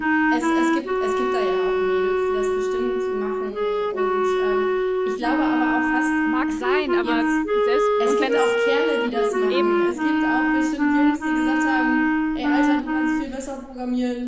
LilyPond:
\new Staff \with { instrumentName = "clarinet" } { \time 4/4 \tempo 4 = 145 dis'4 e'4 fis'2~ | fis'1~ | fis'8 gis'4 fis'2~ fis'8~ | fis'8 dis'2.~ dis'8 |
fis'8 f'8 dis'4 gis'2 | ais'2 gis'8 fis'8 f'4 | dis'2 d'4 dis'4~ | dis'2 d'4 dis'4 | }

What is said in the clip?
Es, es, gibt, es gibt da ja auch Mädels, die das bestimmt machen. Und ähm, ich glaube aber auch fast. Mag sein, aber jetzt, selbst. Es gibt auch Kerle, die das machen. Eben. Es gibt auch bestimmt Jungs, die gesagt haben: Ey, Alter, du kannst viel besser programmieren.